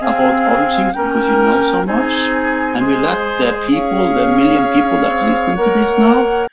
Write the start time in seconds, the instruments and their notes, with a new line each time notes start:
0.00 clarinet C4, bassoon C4, oboe G#4, flute F5
0.92 bassoon A#3, clarinet C#4, oboe A#4, flute G5
1.85 bassoon C4, clarinet D#4, oboe G#4, flute G#5
2.78 bassoon G#3, clarinet G#4, oboe C5
3.70 bassoon C#4, oboe C#5, flute F5
5.07 bassoon C4
5.55 bassoon A#3, clarinet A#4, flute F#5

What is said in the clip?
About other things because you know so much. And we let the people, the million people that are listening to this now,